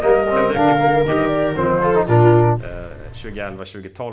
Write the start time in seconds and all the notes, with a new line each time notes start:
0.00 G3 A#3 A#4 D#5
0.29 C4
0.53 D3 D4 F5
0.78 A#3
1.05 D#3 G4 D#5
1.27 D5
1.55 F3 C4 C5
1.81 F4 A4
1.94 D#4
2.06 A#2 D4 F4 A#4